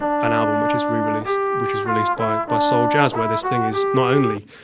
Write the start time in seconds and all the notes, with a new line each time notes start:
0.00 D4
1.24 G4
1.86 F4
2.18 E4
2.48 D4
3.14 E4
3.43 F#4
3.73 G4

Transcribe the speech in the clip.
an album which is re-released, which is released by, by Soul Jazz, where this thing is not only